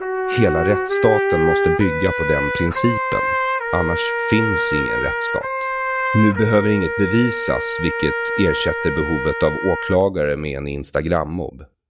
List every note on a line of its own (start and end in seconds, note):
0.00 0.89 F#4
0.89 1.79 G4
1.79 2.70 B4
2.74 3.60 C5
3.60 5.41 A#4
5.42 6.33 C5
6.35 9.99 A#4